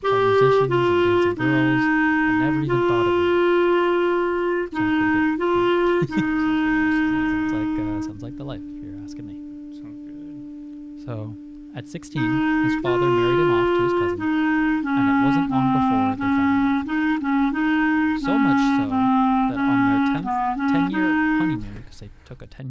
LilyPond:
\new Staff \with { instrumentName = "clarinet" } { \time 4/4 \tempo 4 = 89 g'4 f'4 dis'2 | f'2. dis'4 | f'4 dis'2. | d'1~ |
d'2 dis'4 f'4~ | f'4 dis'4 cis'4 c'4 | cis'4 dis'8 cis'8 dis'4 cis'4 | c'4 cis'4 b8 cis'8 dis'4 | }